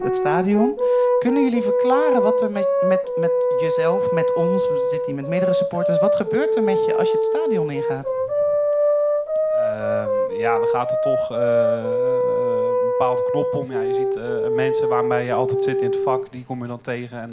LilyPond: \new Staff \with { instrumentName = "horn" } { \time 4/4 \tempo 4 = 118 fis'4 gis'8 b'4 ais'8 b'4~ | b'4 cis''4 b'2~ | b'2~ b'16 cis''4 d''8.~ | d''16 a'2. ais'8 c''16~ |
c''16 d''2 dis''4 d''8 c''16~ | c''16 ais'4 dis''4 d''4 b'8.~ | b'2. g'4 | a'2 g'2 | }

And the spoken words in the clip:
het stadion. Kunnen jullie verklaren wat er met, met, met jezelf, met ons... we zitten hier met meerdere supporters... wat gebeurt er met je als je het stadion ingaat? Ehm, ja, dan gaat er toch eh, eh, een bepaalde knop om. Ja, je ziet eh, mensen waarmee je altijd zit in het vak, die kom je dan tegen. En